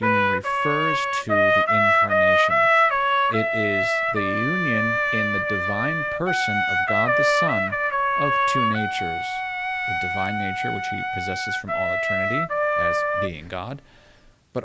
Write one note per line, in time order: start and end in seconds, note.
0.01 0.43 B4
0.43 1.27 C#5
1.28 1.66 D#5
1.66 2.08 E5
2.09 2.49 D#5
2.49 2.90 E5
2.90 3.32 C#5
3.32 4.15 E5
4.15 6.23 D5
6.26 6.87 F#5
6.87 7.06 E5
7.06 7.48 D5
7.48 7.69 E5
7.71 7.91 D5
7.91 8.74 C#5
8.74 11.66 F#5
11.67 12.49 E5
12.49 13.32 D5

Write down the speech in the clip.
union refers to the incarnation. It is the union in the divine person of God the Son of two natures the divine nature, which he possesses from all eternity as being God, but